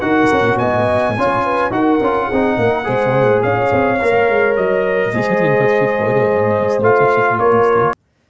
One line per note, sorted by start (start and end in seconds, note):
0.00 0.30 D#4
0.00 1.14 F#4
0.00 0.58 A#4
0.00 0.57 F#5
0.32 0.60 C#4
0.58 1.17 B3
0.58 1.15 D#5
0.58 1.71 G#5
1.17 1.71 C#4
1.17 1.70 F4
1.17 1.43 C#5
1.43 1.72 B4
1.70 1.99 D#4
1.70 1.99 F#4
1.70 2.27 A#4
1.70 3.42 F#5
2.01 2.29 C#4
2.01 2.31 F4
2.27 2.58 C4
2.27 2.55 G#4
2.33 2.84 D#4
2.58 2.85 A#3
2.58 2.86 A#4
2.84 3.42 G#3
2.84 3.97 G#4
2.84 3.42 C5
3.42 3.71 C#4
3.42 5.12 C#5
3.42 4.55 F5
3.72 4.00 C4
4.01 4.29 A#3
4.01 5.14 A#4
4.29 4.57 G#3
4.56 5.12 F#3
4.56 6.83 D#5
5.12 6.81 G#3
5.12 6.82 G#4
5.12 7.39 C5
6.81 7.37 A3
6.81 7.93 F4
6.81 7.39 F5
7.38 7.93 A#3
7.38 7.93 A#4
7.38 7.93 C#5